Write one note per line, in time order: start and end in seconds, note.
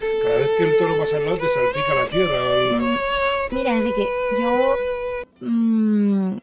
0.00 1.38 A4
1.38 1.73 B4
1.73 2.08 C#5
2.11 2.79 D5
2.79 3.49 C#5
3.50 5.24 B4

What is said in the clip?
cada vez que el toro pasa al lado te salpica la tierra. la- Mira, Enrique, yo mm,